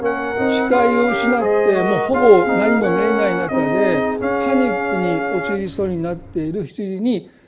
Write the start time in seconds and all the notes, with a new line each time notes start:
0.00 A#3 C#4 A#4 F#5
0.36 C4 D#4
0.70 C#4 F4 G#4 F5
1.07 G4 A#4
1.38 G#3 G#4 C5 D#5
1.74 F#4 A#4
2.10 C#4 F4 G#4 F5
2.45 C4 D#4
2.77 A#3 A#4 F#5
2.83 C#4
3.48 C4 D#4 D#5
3.54 G#4
4.20 C#4 F5